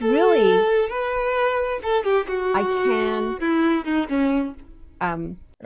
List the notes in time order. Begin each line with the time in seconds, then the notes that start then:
0.00 A4
0.89 B4
1.82 A4
2.03 G4
2.28 F#4
3.39 E4
3.84 D#4
4.09 C#4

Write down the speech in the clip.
really, I can. Um,